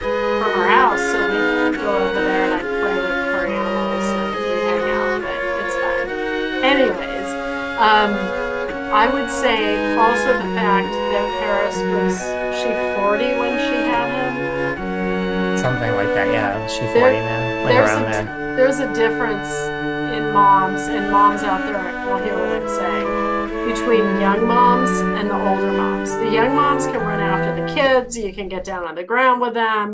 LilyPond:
<<
  \new Staff \with { instrumentName = "oboe" } { \time 4/4 \tempo 4 = 69 dis''4 f''4 fis''4 f''4 | dis''2 cis''4 fis''4 | f''2 fis''4 gis''4 | ais''2 gis''2~ |
gis''4 fis''2 a''4~ | a''4 fis''2.~ | fis''2 e''8 d''8 cis''4 | d''4 b'4 a'4 g'4 | }
  \new Staff \with { instrumentName = "horn" } { \time 4/4 b'8 ais'8 gis'4 ais'4 gis'8 cis''8~ | cis''4 c''4 cis''8 c''8 ais'8 c''8 | cis''2. b'4 | ais'8 b'8 cis''8 ais'8 dis''4 cis''4~ |
cis''8 b'8 ais'4 b'4 cis''4~ | cis''4 a'2.~ | a'4 b'2 a'4~ | a'4 g'4. fis'8 e'4 | }
  \new Staff \with { instrumentName = "cello" } { \time 4/4 gis'8 fis'8 f'8 dis'8 cis'8 dis'8 f'4 | ais'4 gis'8 fis'8 f'4 fis'4 | gis'2 cis'4 dis'8 f'8 | fis'2.~ fis'8 dis'8 |
f'4 cis'4 d'4 e'4~ | e'4 d'2.~ | d'2 e'2 | d'2~ d'8 c'8 b4 | }
  \new Staff \with { instrumentName = "cello" } { \time 4/4 gis4 cis'8 b8 ais8 c'8 cis'4 | g4 gis4 ais4 dis'4 | cis'4 b4 ais4 gis4 | fis8 gis8 ais8 fis8 b4 cis'4 |
cis4 fis4 b4 a4~ | a4 d2. | d'8 cis'8 b8 a8 gis4 a8 g8 | fis4 g4 d4 e4 | }
>>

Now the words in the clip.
from her house. So we'd go over there and I'd play with her animals and we'd hang out, but it's fine. Anyways, um, I would say also the fact that Paris was she 40 when she had him. Something like that. Yeah. She 40 there, now. Like around a, there. There's a difference in moms and moms out there will hear what I'm saying between young moms and the older moms. The young moms can run after the kids. You can get down on the ground with them.